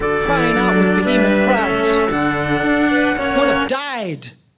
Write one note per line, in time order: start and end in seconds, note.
0.00 0.26 D3
0.00 0.24 F#4
0.00 1.04 A4
0.00 1.05 D5
0.27 0.53 E3
0.27 0.52 E4
0.52 1.04 F#3
0.52 1.55 D4
1.04 1.57 G3
1.04 1.57 B4
1.04 2.11 E5
1.55 2.11 A3
1.55 2.08 C#4
1.55 2.88 A4
2.11 2.62 D3
2.11 3.16 D4
2.11 3.68 F#5
2.62 3.15 D4
2.90 3.16 B4
3.16 3.68 A#3
3.16 3.68 C#4
3.16 3.68 C#5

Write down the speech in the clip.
crying out with vehement cries, would have died